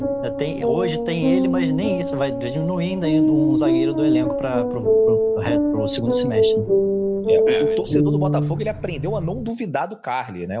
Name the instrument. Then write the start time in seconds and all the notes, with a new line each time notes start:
tuba
0.00 C#4
0.60 A#3
1.21 C4
1.82 C#4
3.03 D#4
3.63 E4
3.91 D#4
4.22 C#4
4.52 B3
4.83 A3
5.45 D4
5.74 C#4
6.06 B3
6.33 A3
6.67 G3
7.24 A3
7.89 D3